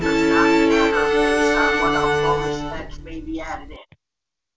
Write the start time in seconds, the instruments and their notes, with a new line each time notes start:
0.00 cello C#4, viola E4, violin A4 A5
0.70 violin G5
0.91 cello D4, viola D4, violin F#5
1.85 cello D3